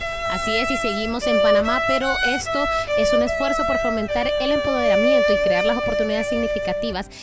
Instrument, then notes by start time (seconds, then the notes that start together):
violin
0.00 E5
1.21 D5
1.65 E5
2.01 F#5
2.45 E5
2.87 D5
3.26 E5
4.08 D5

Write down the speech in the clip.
Así es, y seguimos en Panamá, pero esto es un esfuerzo por fomentar el empoderamiento y crear las oportunidades significativas.